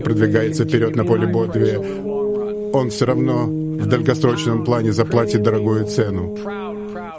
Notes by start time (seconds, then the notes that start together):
0.00 D#3
0.99 F3
1.53 G3
2.02 G#3
3.06 D#3
5.08 G#3